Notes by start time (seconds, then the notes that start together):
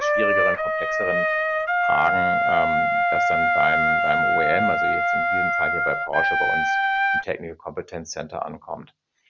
0.00 D5
0.57 D#5
1.67 F5
6.12 G5